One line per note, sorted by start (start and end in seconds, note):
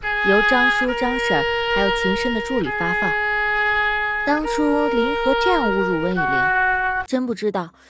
0.02 0.87 G#4
0.87 2.64 A#4
2.65 4.41 G#4
4.44 6.15 A#4
6.15 7.03 F#4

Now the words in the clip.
由张叔、张婶还有秦深的助理发放。当初林和这样侮辱温以玲，真不知道